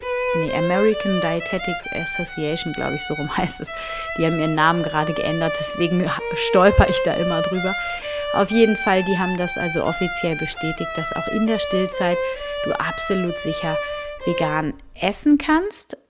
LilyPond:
\new Staff \with { instrumentName = "violin" } { \time 4/4 \tempo 4 = 131 b'4 c''4 d''4 e''8 f''8 | g''4 fis''2. | e''2 d''2~ | d''4. ais'4 c''4 d''8~ |
d''8 f''4 d''4 g''4 a''8~ | a''8 g''4 f''4 g''8 f''8 e''8~ | e''4 d''4 c''4 d''4 | e''4 d''2 c''4 | }